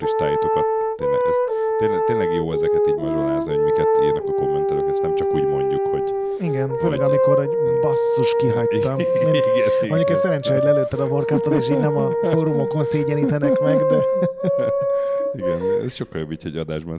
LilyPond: \new Staff \with { instrumentName = "horn" } { \time 4/4 \tempo 4 = 121 a'2 b'4 a'4~ | a'4 gis'4 e'4 a'4~ | a'8 g'2.~ g'8~ | g'4 gis'8 ais'8 c''4 ais'4~ |
ais'2 c''2 | cis''4 d''4 ais'2~ | ais'2. c''4~ | c''4 cis''2 c''8 ais'8 | }